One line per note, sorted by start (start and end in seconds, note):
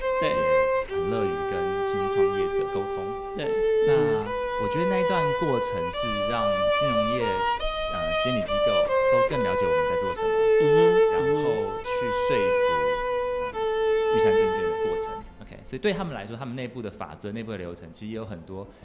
0.00 0.85 C5
0.89 3.41 G4
3.41 4.25 A4
4.25 5.93 B4
5.93 7.19 D5
7.19 7.59 A#4
7.59 8.44 D#5
8.47 8.87 D5
8.87 9.29 C5
9.31 10.15 B4
10.15 11.83 A4
11.83 13.52 B4
13.52 15.21 A4